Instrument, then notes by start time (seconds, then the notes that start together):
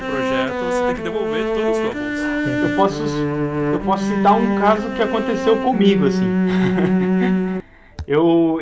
cello
0.00 C4
0.48 B3
0.96 A3
1.92 D4
2.89 D3
3.80 G3
4.77 C4
5.72 F#3